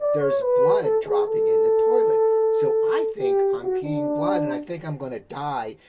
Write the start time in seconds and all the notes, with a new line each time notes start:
0.00 D5
0.20 C#5
0.41 B4
0.82 A4
1.06 G#4
1.26 A4
3.18 G4
3.63 F#4
3.83 D4